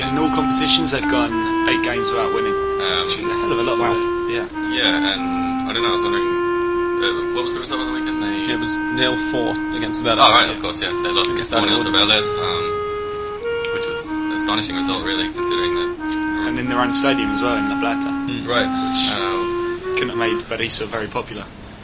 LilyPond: \new Staff \with { instrumentName = "clarinet" } { \time 4/4 \tempo 4 = 94 c'4. d'8 e'4 g'4~ | g'4 f'2 dis'8 d'8 | c'4 f'2. | dis'1~ |
dis'4 f'4 dis'4 gis'4~ | gis'4 ais'4 dis'4 cis'8 dis'8 | f'4 dis'4 cis'2~ | cis'4 c'4 f'4 fis'8 f'8 | }